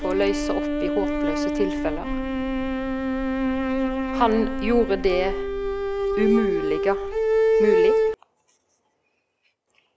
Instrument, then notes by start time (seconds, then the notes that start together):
viola
0.00 D4
2.02 C4
5.08 G4
7.11 A4